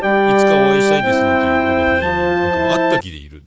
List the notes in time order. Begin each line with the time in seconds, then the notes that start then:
0.00 G3 G4 D5 G5
1.01 C4 E4 C5
2.01 F3 F4 A5
2.50 E4